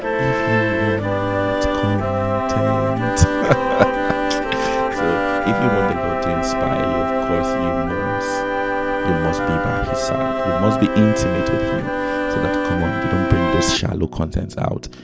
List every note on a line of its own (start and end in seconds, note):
0.00 0.99 A3
0.00 0.98 E4
0.00 1.01 A4
0.00 0.98 C5
0.98 1.99 B3
0.98 1.97 D4
0.98 13.30 G4
0.98 1.97 D5
1.98 2.98 C4
1.98 2.97 C4
1.98 2.96 E5
2.97 4.43 B3
2.97 3.46 D4
2.97 4.97 G5
3.48 3.94 C4
3.94 4.43 D4
4.43 4.92 A3
4.43 4.92 C4
4.93 5.42 B3
4.93 5.42 D4
4.93 5.94 F5
5.42 5.92 G3
5.42 5.92 B3
5.92 7.87 C4
5.92 7.86 E5
7.86 9.84 B3
7.86 9.84 D4
7.86 9.33 G5
9.37 9.85 F5
9.85 11.82 C4
9.85 10.80 C4
9.85 10.82 E5
10.80 11.78 E4
10.80 11.80 C5
11.81 12.80 B3
11.81 12.80 D4
11.81 13.77 G5
12.80 13.77 C4
12.80 13.77 E4
13.30 13.77 C5